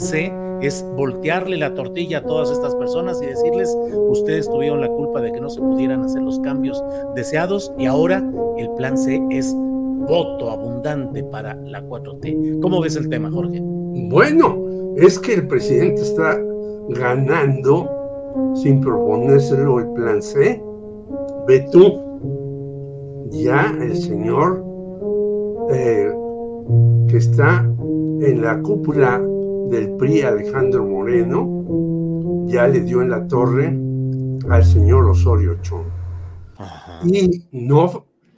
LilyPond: \new Staff \with { instrumentName = "tuba" } { \time 4/4 \tempo 4 = 54 fis2 b4 ais8 gis8 | ais4 c'4 cis'4 c'8 ais8 | c'4 cis'4 cis4 dis4 | f4 fis4 gis2 |
cis'8 c'8 ais4 gis4 cis'4 | cis4 dis8 f8 fis8 gis8 ais4 | ais,4 dis4 g4 gis8 g8 | f8 e8 f4 c4 f,4 | }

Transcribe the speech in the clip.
C es voltearle la tortilla a todas estas personas y decirles, ustedes tuvieron la culpa de que no se pudieran hacer los cambios deseados y ahora el plan C es voto abundante para la 4T. ¿Cómo ves el tema, Jorge? Bueno, es que el presidente está ganando sin proponérselo el plan C. Ve tú, ya el señor eh, que está en la cúpula del PRI, Alejandro Moreno, ya le dio en la torre al señor Osorio Chong. Y no